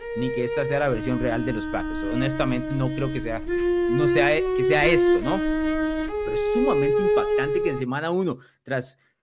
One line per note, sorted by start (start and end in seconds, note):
0.00 0.86 A#4
0.86 3.47 D#4
3.47 4.34 F4
4.34 4.78 F#4
4.80 5.21 F4
5.21 6.08 D#4
6.08 7.82 G#4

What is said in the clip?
ni que esta sea la versión real de los Packers. Honestamente, no creo que sea, no sea, que sea esto, ¿no? Pero es sumamente impactante que en semana uno, tras